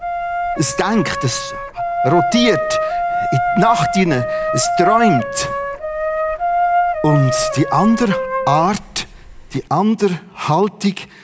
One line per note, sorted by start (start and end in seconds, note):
0.00 0.55 F5
0.55 1.70 C#5
1.75 2.32 F5
2.32 2.88 D#5
2.88 4.04 F5
4.05 4.62 D#5
4.62 5.18 F5
5.18 5.76 C#5
5.79 6.37 D#5
6.38 6.93 F5
6.93 7.50 D#5
7.50 8.08 C#5
8.09 8.66 C5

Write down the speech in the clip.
Es denkt, es rotiert in die Nacht hinein, es träumt. Und die andere Art, die andere Haltung,